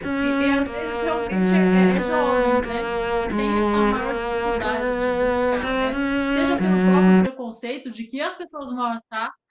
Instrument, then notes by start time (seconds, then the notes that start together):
cello
0.03 C#4
0.66 A#3
1.30 F#3
1.97 B3
2.64 A#3
3.31 G#3
3.95 A#3
4.62 B3
5.62 C4
5.92 C#4
6.59 F#3